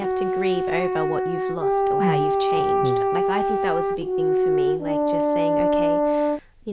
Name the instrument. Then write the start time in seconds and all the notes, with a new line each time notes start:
horn
0.00 F#4
1.59 G4
4.00 F#4
4.79 D4